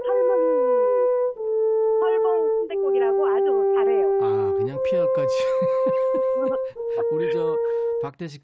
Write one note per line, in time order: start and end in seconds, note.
0.00 1.35 B4
1.36 2.69 A4
2.69 4.71 G4
4.72 6.74 C5
6.76 8.10 A#4